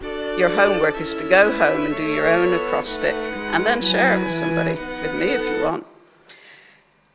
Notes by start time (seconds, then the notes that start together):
0.00 D4 F#4 A4 D5
0.93 C#4 E4 E5
1.43 B4
1.89 A3 A4 C#5
2.39 B3
2.83 A3 D#4 B4 F#5
3.35 G#3
3.80 F#3 E4 G#5
4.29 E3
4.74 B3 D#4 F#5
5.23 A4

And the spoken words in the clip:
your homework is to go home and do your own acrostic and then share it with somebody, with me if you want.